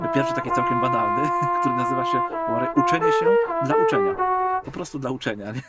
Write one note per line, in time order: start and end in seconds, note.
0.00 0.46 E4
0.49 2.31 F4
2.31 2.75 E4
2.75 2.98 F4
3.00 3.23 A4
3.23 3.46 A#4
3.47 3.70 E4
3.70 3.92 A4
3.92 4.15 G4
4.17 4.63 F#4